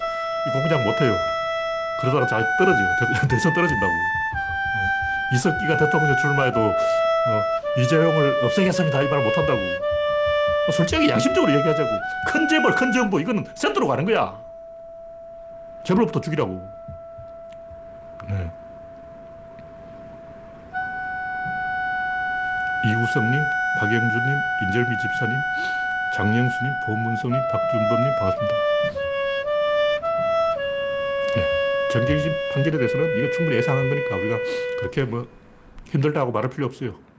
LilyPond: \new Staff \with { instrumentName = "clarinet" } { \time 4/4 \tempo 4 = 55 e''2 fis''4 a''4 | g''4 fis''4 e''4 d''4 | cis''4 d''4 e''4 fis''4 | e''1~ |
e''2. fis''4~ | fis''1~ | fis''4 e''4 d''8 cis''8 d''8 e''8 | cis''2 b'2 | }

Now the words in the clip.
이 공장 못해요. 그러다가 잘 떨어져요. 대 선 떨어진다고. 어, 이석기가 대통령 출마해도 어, 이재용을 없애겠습니다. 이 말을 못한다고. 솔직히 양심적으로 얘기하자고. 큰 재벌, 큰 정부, 이거는 센터로 가는 거야. 재벌부터 죽이라고. 네. 이우성님, 박영준님, 인절미 집사님, 장영수님, 보문성님, 박준범님 반갑습니다. 네. 정경심 판결에 대해서는 이거 충분히 예상한 거니까 우리가 그렇게 뭐 힘들다고 말할 필요 없어요.